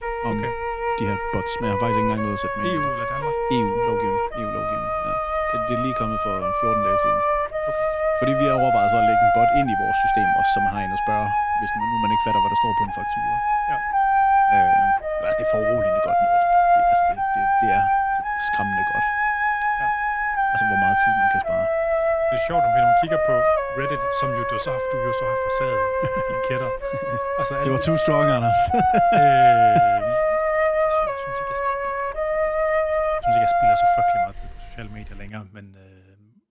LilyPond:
\new Staff \with { instrumentName = "flute" } { \time 4/4 \tempo 4 = 56 ais'4. b'8 cis''4 ais'4 | dis''2 d''4 dis''4 | f''4 g''4 gis''4 ais''4 | gis''4 g''4 dis''4 f''4 |
g''4 gis''2 g''4 | e''4 f''8 dis''8 cis''4 c''4~ | c''4 cis''4 dis''8 f''16 fis''16 f''4 | dis''4 cis''4 dis''4 f''4 | }